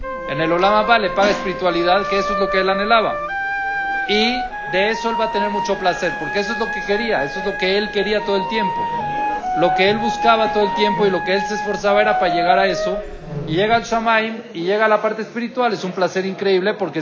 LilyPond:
\new Staff \with { instrumentName = "flute" } { \time 4/4 \tempo 4 = 147 c''1 | d''1 | g''2 fis''4 gis''4 | ais''2 gis''2~ |
gis''1 | ais''2 gis''4 fis''4 | gis''2 ais''4 gis''4~ | gis''4 fis''4 f''4 dis''4 | }